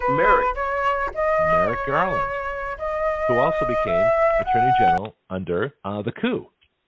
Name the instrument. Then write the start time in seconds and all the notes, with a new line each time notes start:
flute
0.00 B4
0.54 C#5
1.14 D#5
1.66 C#5
2.78 D#5
3.87 E5
4.44 F#5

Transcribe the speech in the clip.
Merrick. Merrick Garland, who also became Attorney General under uh, the coup,